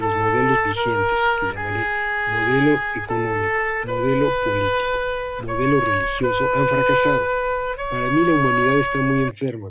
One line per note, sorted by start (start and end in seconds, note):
0.00 0.75 A4
0.75 1.53 A#4
1.55 3.08 G#4
3.08 3.86 A4
3.87 5.43 B4
5.47 6.22 C#5
6.22 7.77 B4
7.77 9.31 C#5